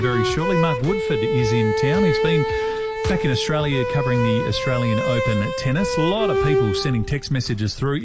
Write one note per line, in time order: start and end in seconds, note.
0.00 0.38 F#4
0.38 0.80 B4
0.86 3.71 A4
3.71 4.51 B4
4.51 5.74 C5
5.75 6.16 B4
6.17 6.99 G4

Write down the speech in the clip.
very shortly. Mark Woodford is in town. He's been back in Australia covering the Australian Open tennis. A lot of people sending text messages through.